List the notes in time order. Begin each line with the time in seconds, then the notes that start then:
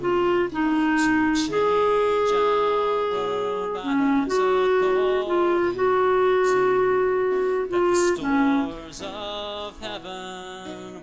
0.00 F4
0.52 D#4
1.49 G#4
3.82 C#4
4.27 F#4
5.25 F4
5.74 F#4
7.68 F4
8.19 C#4